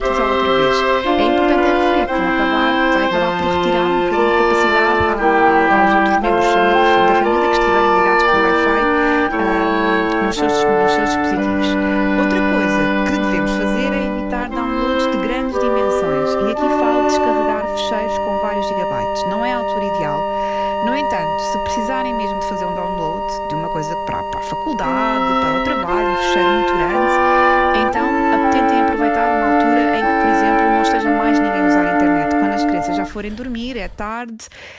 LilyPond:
<<
  \new Staff \with { instrumentName = "flute" } { \time 4/4 \tempo 4 = 58 e''4 f''4 g''4 a''4~ | a''4 g''4 f''8 g''8 a''4 | g''2 fis''4 g''4~ | g''1 |
a''4 ais''2.~ | ais''1~ | ais''4 a''4 g''4 a''8 g''8 | f''4 g''4 f''2 | }
  \new Staff \with { instrumentName = "oboe" } { \time 4/4 c''4. b'8 c''2 | d''4 g'4 c''4 d''4~ | d''4 cis''4 a'4 b'4~ | b'2 c''4 d''4~ |
d''1~ | d''1 | e''4 c''4 d''4 a'4~ | a'1 | }
  \new Staff \with { instrumentName = "clarinet" } { \time 4/4 g'4 f'4 e'4 f'4~ | f'4 e'4 f'2 | e'8 d'8 e'4 d'2~ | d'2 e'4 g'4 |
fis'4 g'2.~ | g'1~ | g'4 f'2 e'4 | d'4 e'4 d'2 | }
  \new Staff \with { instrumentName = "bassoon" } { \time 4/4 c'4 d'4 c'4 f4 | ais8 a8 ais8 g8 a4 ais4~ | ais4 a4 d4 g4~ | g2 c'4 b8 c'8 |
d'4 g2.~ | g1 | c'4 f'4 b4 cis'4 | d'4 cis'4 d'2 | }
>>